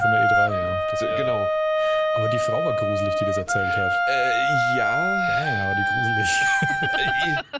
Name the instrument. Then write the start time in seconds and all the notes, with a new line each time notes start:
clarinet
0.00 F5
0.48 D#5
3.47 F5
5.42 G5